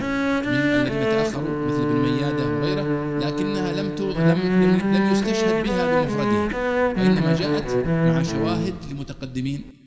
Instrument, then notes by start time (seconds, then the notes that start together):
cello
0.00 C#4
0.44 D4
0.88 A3
1.33 D3
4.14 E3
4.35 F#3
4.79 G3
5.23 A3
5.66 B3
6.07 G#3
6.52 B3
6.95 F#3
7.19 E3
7.41 D3
7.64 B2
7.84 E3
8.26 A2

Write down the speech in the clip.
من الذين تأخروا مثل ابن ميادة وغيره لكنها لم لم لم يستشهد بها بمفردها وإنما جاءت مع شواهد لمتقدمين